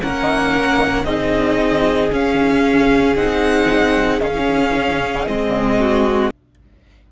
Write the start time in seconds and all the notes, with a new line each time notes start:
0.00 A#3 C#4 A#4 F#5
1.04 C4 D#4 G#4 D#5
2.11 C#4 F5
3.15 C4 D#4 F#5
4.20 C#4 F5
5.26 G#3 C4 D#5
5.79 F#4